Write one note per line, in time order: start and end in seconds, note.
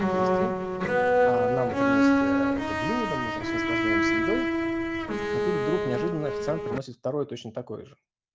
0.00 0.85 F#3
0.86 1.71 B3
1.72 2.56 C#4
2.57 3.40 D#4
3.40 5.09 E4
5.09 6.78 G#3